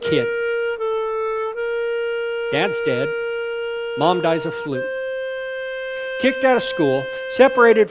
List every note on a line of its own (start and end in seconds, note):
0.00 0.77 A#4
0.77 1.54 A4
1.54 4.69 A#4
4.71 7.86 C5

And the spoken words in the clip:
kid. Dad's dead. Mom dies of flu. Kicked out of school, separated